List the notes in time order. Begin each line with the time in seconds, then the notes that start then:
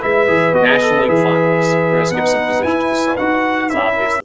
0.00 G#3 E4 B4 E5
0.27 E3 G#4
0.52 B3 F#4 D#5
0.68 G#4
0.81 A4
1.07 E3 G#4 E5
2.10 B3 D#4 F#5
2.63 E4 G#5
3.16 D#4 F#4 F#5
3.69 C#4 E4 E5
3.95 A#4